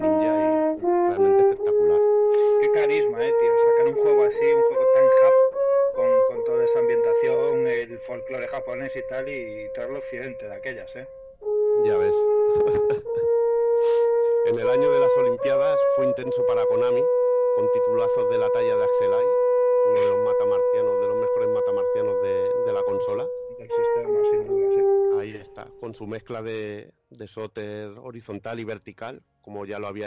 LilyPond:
\new Staff \with { instrumentName = "horn" } { \time 4/4 \tempo 4 = 76 dis'4 f'8 g'8 gis'2 | ais'4 gis'8 ais'8 c''4 cis''8 c''8 | ais'2 c''2~ | c''2~ c''8 gis'4.~ |
gis'8 ais'2 b'4 cis''8~ | cis''8 b'2.~ b'8~ | b'1~ | b'2 ais'8 gis'8 g'4 | }